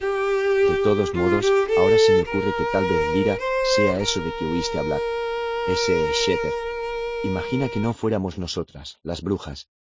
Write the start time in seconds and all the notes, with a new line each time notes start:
0.00 G4
1.14 F4
1.42 G4
1.68 A4
2.25 A#4
3.38 C5
3.99 A#4